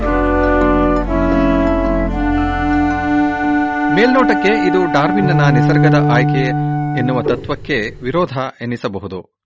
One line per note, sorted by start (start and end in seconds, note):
0.00 1.05 B3
0.00 1.05 D4
0.00 1.04 F#4
0.00 1.03 D5
1.04 2.08 C#4
1.04 2.08 E4
1.04 7.25 A4
1.04 2.09 E5
2.08 5.18 D4
2.08 7.28 D4
2.08 7.27 F#5
5.19 7.26 D3